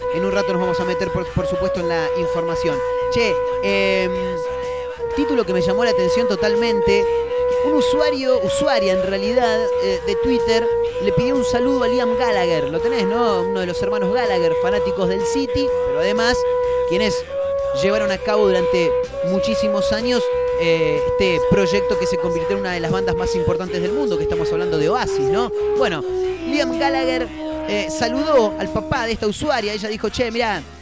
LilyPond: \new Staff \with { instrumentName = "horn" } { \time 4/4 \tempo 4 = 66 b'4. cis''8 b'2~ | b'4. ais'8 b'4 ais'4 | b'4 cis''4 b'4 ais'4 | b'2 ais'4 b'4~ |
b'8 ais'8 b'2 cis''4 | b'4 cis''4 b'2~ | b'4 ais'4 gis'4. g'8 | gis'8 fis'8 e'4 dis'2 | }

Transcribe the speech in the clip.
En un rato nos vamos a meter, por, supuesto, en la información. Che, eh, título que me llamó la atención totalmente. Un usuario, usuaria en realidad, eh, de Twitter, le pidió un saludo a Liam Gallagher. Lo tenés, ¿no? Uno de los hermanos Gallagher, fanáticos del City, pero además quienes llevaron a cabo durante muchísimos años eh, este proyecto que se convirtió en una de las bandas más importantes del mundo, que estamos hablando de Oasis, ¿no? Bueno, Liam Gallagher eh, saludó al papá de esta usuaria, ella dijo, che, mirá,